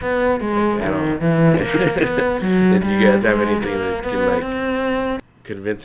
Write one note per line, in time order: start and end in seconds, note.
0.01 0.40 B3
0.40 0.80 G#3
0.85 1.21 D#3
1.21 1.59 E3
1.59 1.99 A#3
2.01 2.41 B3
2.41 2.81 F#3
2.82 3.22 G3
3.22 3.62 G#3
3.64 4.03 A#3
4.03 4.42 B3
4.42 5.20 C4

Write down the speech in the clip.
like at all." and do you guys have anything that can like convince